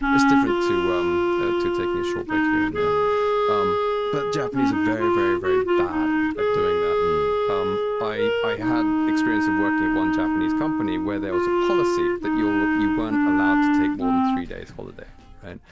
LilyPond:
\new Staff \with { instrumentName = "clarinet" } { \time 4/4 \tempo 4 = 133 cis'4 f'2.~ | f'4 dis'4 gis'2~ | gis'2 cis'8 dis'8 f'4 | fis'8 f'8 dis'4 gis'2~ |
gis'2 ais'4 dis'4~ | dis'1~ | dis'4 f'2 dis'4~ | dis'4 d'2 c'4 | }